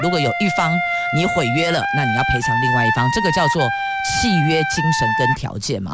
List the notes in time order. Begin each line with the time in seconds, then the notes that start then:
0.00 F5
1.80 G5
2.41 A5
2.96 A#5
3.58 G5
4.76 A5